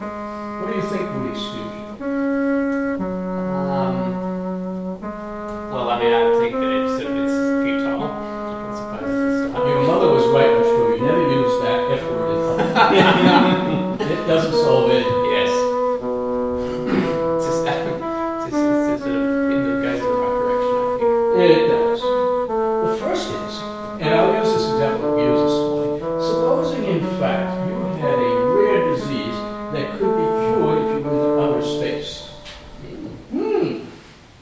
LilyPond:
\new Staff \with { instrumentName = "bassoon" } { \time 4/4 \tempo 4 = 60 gis2 cis'4 fis4~ | fis4 gis4 ais8 c'8 cis'4 | gis4 cis'8 b8 ais4 b4 | e4 fis4 gis8 ais8 b4 |
b,4 e4 e'8 d'8 cis'4 | b4 ais4 b8 a8 gis4 | a4 d4 e4 fis4 | b4 gis4 a4 d4 | }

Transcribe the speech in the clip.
What do you think would excuse you? Um, well, I mean, I think that it's sort of it's futile. I suppose as a start. Your mother was right, which told you never use that F word in public. it doesn't solve it. Yes. just, um, just, it's just sort of in the goes in the right direction, I think. It does. The first is, and I'll use this example that we used this morning, supposing in fact you had a rare disease that could be cured if you went into outer space. Hmm.